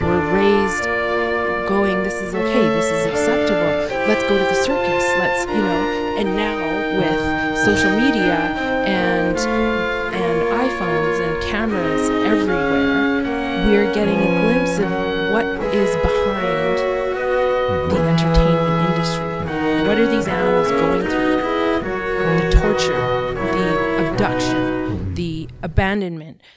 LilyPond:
<<
  \new Staff \with { instrumentName = "oboe" } { \time 4/4 \tempo 4 = 77 d''2. e''4 | f''4 g''4 a''4 ais''4 | g''1 | f''4 cis''2 dis''4 |
f''4 fis''4 gis''4 fis''4 | e''2 dis''4 e''4~ | e''4 fis''4 e''4 dis''4 | cis''4 dis''4 cis''4 b'4 | }
  \new Staff \with { instrumentName = "horn" } { \time 4/4 a'4 d''2 cis''4 | d''4 c''2 ais'4~ | ais'2. c''4~ | c''4 ais'2 gis'4~ |
gis'4 ais'4 b'4 ais'4 | b'4 cis''4 b'2~ | b'4 ais'4 gis'4 fis'8 gis'8 | ais'4 b'4 ais'4 fis'4 | }
  \new Staff \with { instrumentName = "cello" } { \time 4/4 f'2. a'4~ | a'4 g'4 f'2 | dis'1 | f'2. dis'4 |
cis'1 | gis'4 fis'2 gis'4~ | gis'4 dis'8 cis'8 b8 cis'8 dis'8 e'8 | fis'2 e'16 dis'16 e'8 dis'4 | }
  \new Staff \with { instrumentName = "double bass" } { \time 4/4 d'4 ais2 a4 | d'4 e'4 f'4 d'4 | dis'4 dis4 dis'8 d'8 c'8 ais8 | a4 ais2 c'4 |
cis'4 ais4 f4 fis4 | gis4 ais4 b4 e4~ | e4 dis4 gis8 ais8 b4 | fis8 e8 dis8 b,8 fis4 b,4 | }
>>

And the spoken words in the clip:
we're raised going this is okay this is God, we are, acceptable yeah. let's go to the circus let's you know and now with social Oh. media and and iPhones and cameras everywhere we're getting a glimpse of what is behind the Mhm. entertainment industry Yeah. what are these animals going through Yeah. the torture the abduction Mhm. the abandonment,